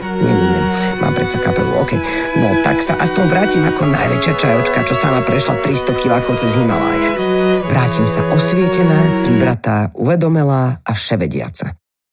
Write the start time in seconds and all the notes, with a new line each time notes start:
0.00 F#3 F#4 A#4 F#5
0.96 B3 B4
1.92 E4 G#5
2.85 D#4 F#4 F#5
3.79 C#4 G#4 C#5 E5
4.32 B3
4.77 A#3 F#4
5.72 B3 B4 D#5
6.22 A#3
6.68 G#3 E4 E5
7.14 F#3 F#4 D#5
7.61 E3 G#4 C#5
8.59 F#3 F#4 A#4
9.08 E4